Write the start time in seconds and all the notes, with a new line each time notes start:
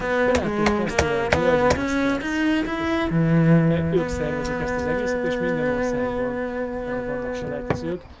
0.00 B3
0.43 G#3
0.89 A#3
1.31 B3
1.76 C#4
2.21 D#4
2.65 E4
3.10 E3
3.96 B3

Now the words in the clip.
Belátó Fesztivál World Masters, tehát ez, e, ők szervezik ezt az egészet, és minden országban e, vannak selejtezők,